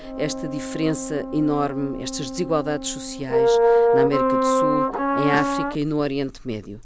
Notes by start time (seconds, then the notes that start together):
0.00 C4
3.29 A#3
4.09 C4
4.97 C#4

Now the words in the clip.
esta diferença enorme, estas desigualdades sociais na América do Sul, em África e no Oriente Médio.